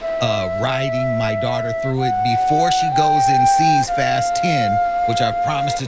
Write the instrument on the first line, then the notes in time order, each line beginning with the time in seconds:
flute
0.00 E5
1.94 F#5
2.89 G5
3.86 F5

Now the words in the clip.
uh, riding my daughter through it. Before she goes and sees Fast 10, which I've promised to